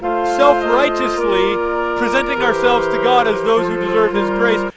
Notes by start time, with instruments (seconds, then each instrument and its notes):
0.00 bassoon A3, clarinet F4, oboe C5, flute F5
0.60 flute D#5
1.15 bassoon A#3, oboe A#4, flute D5
2.35 bassoon E3, clarinet G4, flute C5
3.55 bassoon F3, clarinet F4, oboe A4
4.12 bassoon G3, oboe A#4